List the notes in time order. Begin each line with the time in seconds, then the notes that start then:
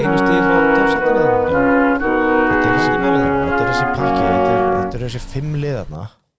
0.00 F#3 C#4 F#4 A#4
0.51 E3
0.99 D#3 B3 B4
1.49 C#3 C#4 F4
1.99 B2 D#4 F#4 A#4
2.49 G#4
2.95 C#3 C#4
3.48 F4
3.72 B3
3.94 F#2 A#3 C#4 F#4